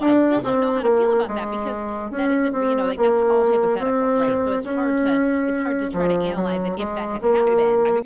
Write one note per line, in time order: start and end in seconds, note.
0.00 0.42 D4
0.43 0.82 C4
0.82 1.24 A#3
1.28 2.10 G#3
2.10 2.52 C#4
2.52 2.94 C4
2.97 3.78 A#3
3.78 4.63 C4
4.64 5.90 C#4
5.93 6.35 F3
6.35 6.77 F#3
6.77 7.19 G#3
7.21 8.02 A#3